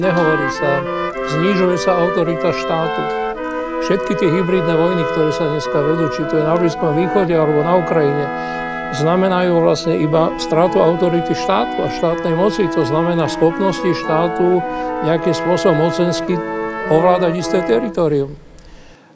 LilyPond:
<<
  \new Staff \with { instrumentName = "flute" } { \time 4/4 \tempo 4 = 107 c''4. d''8 e''4 d''4 | e''4 fis''4 dis''2 | e''2 dis''4 e''4 | fis''4 e''2.~ |
e''2~ e''16 gis''4~ gis''16 fis''8~ | fis''4. gis''2~ gis''8~ | gis''4 fis''2 e''4~ | e''4 cis''4 dis''4 e''4 | }
  \new Staff \with { instrumentName = "oboe" } { \time 4/4 g'4 a'8 b'8 c''4 d''4 | c''2 b'2~ | b'1~ | b'8 a'8 gis'2.~ |
gis'4. b'2~ b'8~ | b'1 | cis''2 b'8 a'8 gis'4~ | gis'4 a'2 gis'4 | }
  \new Staff \with { instrumentName = "clarinet" } { \time 4/4 e'4 f'4 g'2~ | g'4 a'4 dis'8 e'8 fis'16 gis'16 a'8 | gis'2 fis'4 e'4 | dis'4 b2.~ |
b4. e'2~ e'8~ | e'8 dis'4 e'2~ e'8~ | e'2 dis'4 e'4~ | e'2 fis'4 e'4 | }
  \new Staff \with { instrumentName = "bassoon" } { \time 4/4 c'4 f4 c'4 b4 | c'4 a4 b2 | e2 b4 gis8 a8 | b4 e2.~ |
e2 c'8 b16 gis16 a8 b8~ | b8 b,4 e4 e'4 dis'8 | cis'8 b8 a4 b4 e4~ | e4 a4 fis4 e4 | }
>>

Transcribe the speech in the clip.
nehovorí. Sa, znižuje sa autorita štátu. Všetky tie hybridné vojny, ktoré sa dneska vedú, či to je na Blízkom východe alebo na Ukrajine, znamenajú vlastne iba stratu autority štátu a štátnej moci. To znamená schopnosti štátu nejakým spôsobom mocensky ovládať isté teritorium.